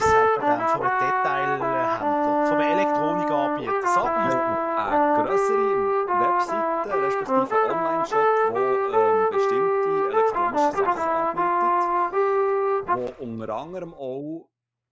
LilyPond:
\new Staff \with { instrumentName = "trombone" } { \time 4/4 \tempo 4 = 148 a'4 d'8 e'8 fis'2 | e'4 d'2.~ | d'4 g'8 f'8 e'2 | d'4 g'2 f'4 |
e'4 g'4 c'8 a'8 e'4 | a'4 g'4 a'4 g'4~ | g'4 a'8 f'8 d'8 g'16 f'16 e'4 | f'2 g'4.~ g'16 f'16 | }